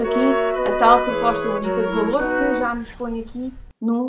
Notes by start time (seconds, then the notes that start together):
0.00 A#3 F#4 C#5 E5
0.54 B3 B4 D#5
1.07 E3 G#4 C#5
1.60 F#3 F#4 A#4
1.88 E4
2.13 B2 D#4 F#4 B4